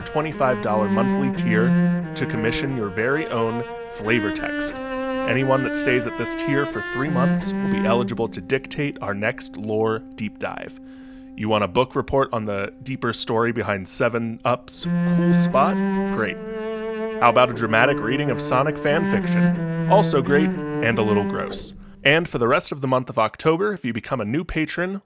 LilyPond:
\new Staff \with { instrumentName = "cello" } { \time 4/4 \tempo 4 = 89 ais8 gis8 g4 f4 dis4 | ais2 dis'8 d'8 c'4 | d'4 e'4 f'8 f8 g4 | c'1~ |
c'1~ | c'2 f4 g4 | a2 d2 | g8 f8 e4 fis8 d8 g4 | }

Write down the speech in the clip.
$25 monthly tier to commission your very own flavor text. Anyone that stays at this tier for three months will be eligible to dictate our next lore deep dive. You want a book report on the deeper story behind 7 Up's cool spot? Great. How about a dramatic reading of Sonic fan fiction? Also great and a little gross. And for the rest of the month of October, if you become a new patron